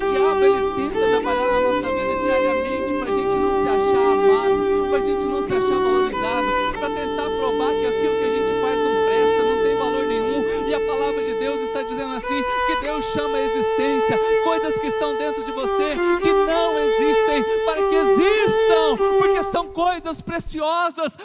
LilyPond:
\new Staff \with { instrumentName = "violin" } { \time 4/4 \tempo 4 = 98 g'4. a'8 b'4 c''4~ | c''4 g'2.~ | g'4 fis'4 b'4 a'4~ | a'1~ |
a'1 | b'4 a'2.~ | a'4. g'8 f'8 g'8 a'4~ | a'4 g'4 a'4 g'4 | }